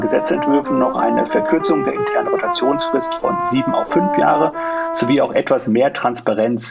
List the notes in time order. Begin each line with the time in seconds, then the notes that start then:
0.00 D#4
0.33 D4
0.63 C4
0.97 D4
1.27 D#4
1.59 G4
1.94 G#4
2.25 G4
2.44 F4
2.57 E4
3.23 F4
3.55 E4
3.88 D4
4.52 E4